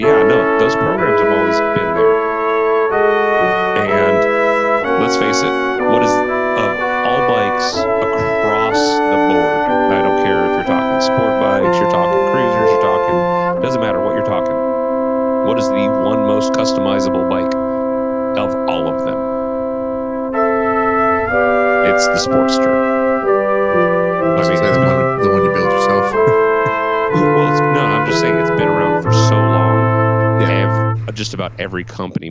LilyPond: <<
  \new Staff \with { instrumentName = "trumpet" } { \time 4/4 \tempo 4 = 62 a'4 b'4 cis''4 dis''4 | e''4 fis''4 d''2 | e''4 fis''4 g''2 | a''2 g''2~ |
g''1~ | g''4 e''4 f''4 e''4 | d''4 e''4 d''4 c''4 | b'2 a'2 | }
  \new Staff \with { instrumentName = "horn" } { \time 4/4 e'2 a'2 | b'4 fis'2 b'4 | a'2 g'4 c''4~ | c''1~ |
c''1~ | c''2 d''4 c''4 | b'4 c''4 b'4 a'4~ | a'4 gis'4 e'2 | }
  \new Staff \with { instrumentName = "trombone" } { \time 4/4 cis'4 e'2 fis'4 | e'4 cis'4 d'8 e'8 fis'4 | e'4 d'2 e'4 | f'2 e'2~ |
e'1~ | e'4 a'4 g'2~ | g'2~ g'8 f'8 e'4 | f'4 e'8 d'8 c'2 | }
  \new Staff \with { instrumentName = "tuba" } { \time 4/4 a4 gis4 a4 gis8 fis8 | gis4 ais4 b2 | cis'4 d'4 b4 c'4 | f8 g8 a8 f8 c'2~ |
c'1~ | c'2 b4 c'4 | g8 f8 e8 c8 g4 a4 | d4 e4 a,2 | }
>>